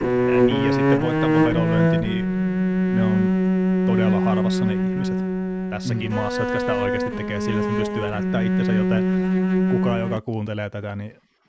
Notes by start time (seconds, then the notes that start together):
0.02 B2
0.50 C#3
1.00 D#3
1.52 E3
2.04 F#3
6.10 B3
7.11 G#3
8.14 F#3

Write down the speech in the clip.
Ja niin, ja sitten voittava vedonlyönti, niin ne on todella harvassa ne ihmiset tässäkin mm. maassa, jotka sitä oikeasti tekee sillä, että ne pystyy elättämään itsensä, joten kukaan, joka kuuntelee tätä, niin